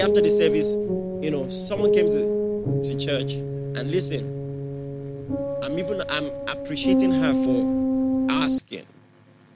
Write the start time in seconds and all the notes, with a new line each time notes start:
0.00 G#3
0.86 F#3
1.76 G#3
2.66 C#3
5.29 C#4
6.83 C4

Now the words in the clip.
after the service, you know, someone came to, to church and listen. I'm even I'm appreciating her for asking